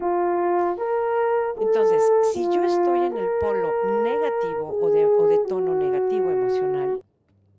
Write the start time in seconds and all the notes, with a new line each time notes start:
0.00 F4
0.77 A#4
1.57 A4
2.34 F4
3.11 A#4
4.68 G#4
5.44 F#4